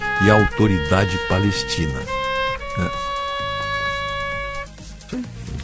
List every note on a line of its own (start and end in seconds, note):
0.00 0.51 G#4
0.51 2.06 A#4
2.06 2.58 C5
2.59 4.66 C#5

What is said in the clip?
e a autoridade palestina. Né? Não